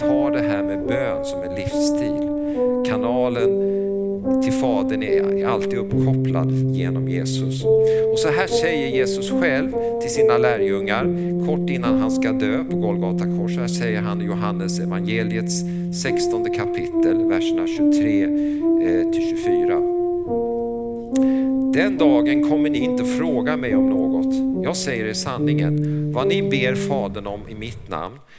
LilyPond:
\new Staff \with { instrumentName = "tuba" } { \time 4/4 \tempo 4 = 71 d'4 cis'4 d'4 b4 | g4 c'4 g4 c4~ | c4 a4 ais8 g8 c'8 ais8 | a8 g8 f4 c'4 f4~ |
f2. f'4 | e'4 d'4 e'4 f'4 | ais4 c'4 d'4 b4 | c'4 fis4 d4 g4 | }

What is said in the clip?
ha det här med bön som en livsstil. Kanalen till Fadern är alltid uppkopplad genom Jesus. Och så här säger Jesus själv till sina lärjungar kort innan han ska dö på Golgata kors. Så här säger han i Johannes evangeliets 16 kapitel, verserna 23 eh, till 24. Den dagen kommer ni inte fråga mig om något. Jag säger er sanningen. Vad ni ber Fadern om i mitt namn,